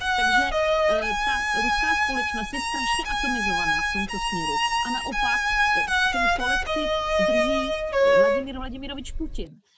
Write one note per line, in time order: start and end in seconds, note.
0.00 0.51 F#5
0.51 1.01 D#5
1.01 2.52 G#5
2.52 3.04 A#5
3.05 4.07 G#5
4.08 5.11 A#5
5.12 5.87 G#5
5.87 6.13 F#5
6.13 6.38 F5
6.38 6.64 F#5
6.66 7.92 D#5
7.92 8.43 C#5